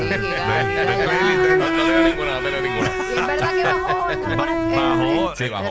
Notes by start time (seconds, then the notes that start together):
0.00 G4
1.06 F#4
1.58 E4
2.11 F#4
4.22 E4